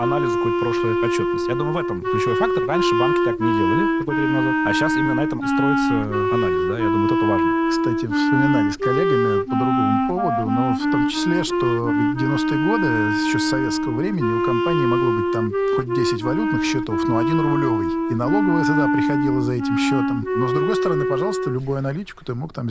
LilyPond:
\new Staff \with { instrumentName = "clarinet" } { \time 4/4 \tempo 4 = 89 f'2. fis'4 | f'4 e'4 dis'2 | cis'4 fis'4 e'2 | d'4 g'4 c'4 ais8 c'8 |
d'8 dis'8 f'8 d'8 dis'2~ | dis'4 f'2 g'8 f'8 | dis'4 e'2 d'4~ | d'4 cis'4 fis'2 | }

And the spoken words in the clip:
анализу какой-то прошлой отчетности. Я думаю, в этом ключевой фактор. Раньше банки так не делали какое-то время назад, а сейчас именно на этом и строится анализ, да, я думаю, вот это важно. Кстати, вспоминали с коллегами по другому поводу, но в том числе, что ведь 90-е годы, еще с советского времени, у компании могло быть там хоть 10 валютных счетов, но один рублевый. И налоговая тогда приходила за этим счетом. Но, с другой стороны, пожалуйста, любую аналитику ты мог там